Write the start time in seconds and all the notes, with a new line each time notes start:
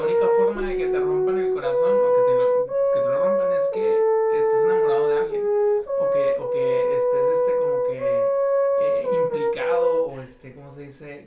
0.00 A#4
0.56 F#4
1.61 B4
2.68 C#5
3.72 A4
5.29 G#4
5.86 C#5
6.40 B4
7.98 C#5
9.04 B4
9.30 A#4
9.57 B4